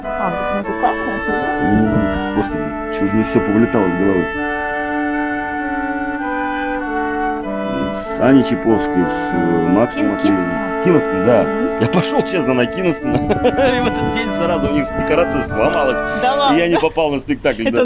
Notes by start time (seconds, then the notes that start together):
0.00 G#3 B3 B4 E5
0.30 D5
0.62 A3 E4 A4 C#5
1.22 D3 D4 F#5
1.83 A#4 E5
1.89 G3
2.14 F#5
2.35 G5
2.47 A3 A4 E5
3.12 C#4
4.32 D4 F#5
5.59 C#4
6.17 B3 B4 G5
6.78 F#4 F#5
6.85 A3
7.42 G3 B4 E5
8.03 A3 C#4 A4
8.66 D3 D4 F#5
8.97 E3
9.31 F#3
9.61 D3
9.89 A3 C#4 E5
12.98 D4 F#5
13.32 C#4
13.61 B3 B4
13.91 A3
14.24 G3 E5
14.86 A3 C#4 A4
15.17 G4
15.46 D3 A3 F#4 D5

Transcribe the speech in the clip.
А, вот это музыкальное, это его? М, Господи, чего же мне все повылетало из головы. С Аней Чаповской, с э, Максом Кин- Матвеевым. Кинстон, да. Мгм. Я пошел, честно, на Кинстона. И в этот день, зараза, у них декорация сломалась. Да ладно, И я не попал на спектакль. это да.